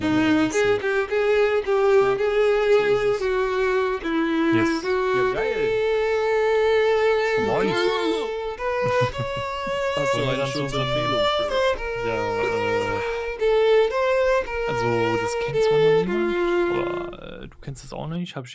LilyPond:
\new Staff \with { instrumentName = "violin" } { \time 4/4 \tempo 4 = 112 dis'4 gis'8 g'8 gis'4 g'4 | gis'2 fis'4. e'8~ | e'4 fis'4 a'2~ | a'1 |
b'4 cis''2. | d''4. c''8 ais'2~ | ais'4 a'4 c''4 ais'4~ | ais'4 a'4 f'2 | }